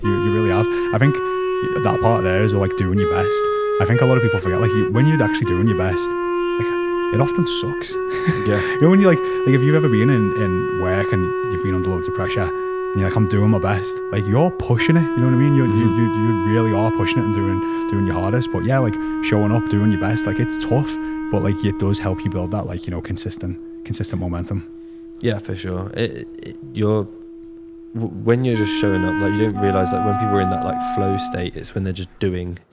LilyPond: \new Staff \with { instrumentName = "clarinet" } { \time 4/4 \tempo 4 = 61 f'4 fis'2 gis'4 | ais'8 fis'8 dis'8 f'16 fis'16 f'2 | fis'1~ | fis'2. e'4~ |
e'2. dis'4~ | dis'2. e'4~ | e'1~ | e'4 dis'4 b2 | }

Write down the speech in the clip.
You you really have. I think that part there is like doing your best. I think a lot of people forget like you, when you're actually doing your best, like it often sucks. Yeah. you know when you like like if you've ever been in in work and you've been under loads of pressure and you're like, I'm doing my best. Like you're pushing it. You know what I mean? You mm-hmm. you you really are pushing it and doing doing your hardest. But yeah, like showing up, doing your best. Like it's tough, but like it does help you build that like you know consistent consistent momentum. Yeah, for sure. It, it, you're when you're just showing up, like you don't realize like when people are in that like flow state, it's when they're just doing.